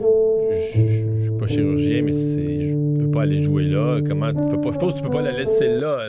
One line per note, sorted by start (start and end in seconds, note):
0.00 0.72 A3
0.74 1.46 A2
1.49 4.35 D3
4.35 4.71 D4
4.71 5.07 C#4
5.07 5.43 B3
5.44 5.80 A3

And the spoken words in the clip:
je je- je suis pas chirurgien, mais c'est je peux pas aller jouer là. Comment tu peux pas Je pense que tu peux pas la laisser là.